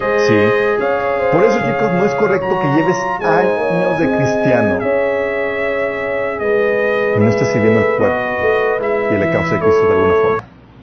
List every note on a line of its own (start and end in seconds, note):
0.00 0.79 G#3
0.00 2.40 G#4
0.00 0.79 C5
0.00 0.79 D#5
0.79 1.59 C#4
0.79 1.19 C#5
0.79 2.40 F5
1.19 1.59 C5
1.60 2.40 C#3
1.60 3.21 C#5
2.40 3.19 F#3
2.40 2.81 F#4
2.40 3.20 A#5
2.82 3.22 F4
3.19 3.56 G#3
3.19 4.01 D#4
3.19 3.59 C5
3.19 4.79 G#5
3.56 3.96 A#3
3.56 3.99 C#5
4.00 4.81 C4
4.00 7.99 G#4
4.00 4.81 D#5
4.79 6.39 C#4
4.79 6.41 C#5
4.79 6.39 E5
6.39 7.59 G#3
6.39 9.61 B4
6.39 7.19 D#5
7.20 7.99 E5
7.61 7.98 A3
7.98 8.38 B3
7.98 8.79 F#4
7.98 8.79 D#5
8.41 8.78 A3
8.78 9.18 G#3
8.78 10.38 E4
8.78 9.60 E5
9.18 9.58 E3
9.60 10.39 A3
9.60 10.39 A4
9.60 10.39 C#5